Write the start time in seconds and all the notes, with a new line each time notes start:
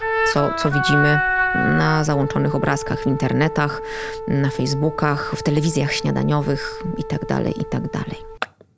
0.00 A4
0.35 E4
0.70 F#4
2.08 A4